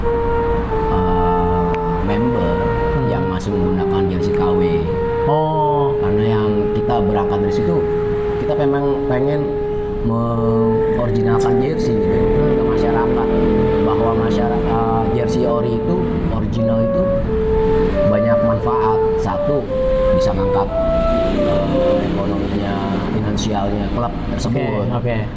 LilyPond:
\new Staff \with { instrumentName = "horn" } { \time 4/4 \tempo 4 = 87 ais'4 a'2 ais'4~ | ais'4 gis'8 g'8 gis'4 ais'4 | gis'1~ | gis'2. a'4 |
g'4 a'2.~ | a'1 | cis''4 a'4 d''4 a'4 | d''8 c''4 b'8 e''4 d''8 c''8 | }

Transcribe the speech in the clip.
ah, member Hmm. yang masih menggunakan jersey KW Oh, karena yang kita berangkat dari situ kita memang pengen mengoriginalkan jersey gitu ke masyarakat bahwa masyarakat jersey ori itu original itu banyak manfaat satu bisa ngangkat eh, ekonominya finansialnya klub tersebut oke.